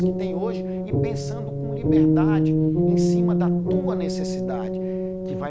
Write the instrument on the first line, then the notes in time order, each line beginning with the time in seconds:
tuba
0.00 F#3
0.92 C#3
1.84 D#3
2.74 F3
3.66 F#3